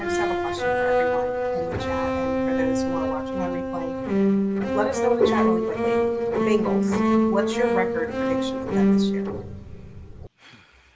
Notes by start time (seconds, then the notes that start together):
0.00 F4
0.57 B3
1.77 C4
4.06 G3
4.63 C4
4.92 A#3
5.24 A3
5.75 A#3
6.35 A3
6.64 G3
6.94 A3
7.52 A#3
8.10 C4
8.69 G3